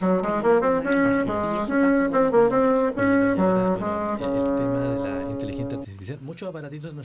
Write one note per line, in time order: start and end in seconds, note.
0.01 0.22 F#3
0.22 0.43 G#3
0.43 0.61 A#3
0.61 0.82 C4
0.83 1.25 C#4
1.26 1.67 G#3
1.67 2.09 C#4
2.12 2.31 C4
2.31 2.50 A#3
2.50 2.92 C4
2.96 3.36 C#4
3.36 3.78 F#3
3.79 4.18 G#3
4.18 5.85 C#3